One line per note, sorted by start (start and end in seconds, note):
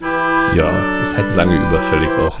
0.00 0.56 E3
0.00 0.56 E4
0.00 0.57 G4
0.00 0.56 B4
0.56 1.13 F#3
0.56 1.71 D4
0.56 1.43 A4
0.56 1.13 D5
1.13 1.71 G3
1.13 2.02 B4
1.45 2.29 G4
1.71 2.00 F#3
1.71 2.29 E4
2.02 2.29 E3
2.02 2.29 C5